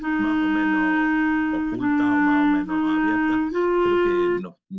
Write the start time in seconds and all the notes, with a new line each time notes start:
0.00 D#4
1.78 D4
2.65 D#4
3.51 F4